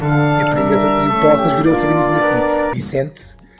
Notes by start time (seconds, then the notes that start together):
0.00 D3 D4 A4 F5
0.54 G3 A#4 E5
1.08 A3 C#4 A4
1.36 G4
1.64 A#3 D4 F4 D5
2.19 B3 A#4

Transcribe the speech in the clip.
Epá, e, eu, e o Poças virou-se e disse-me assim: Vicente,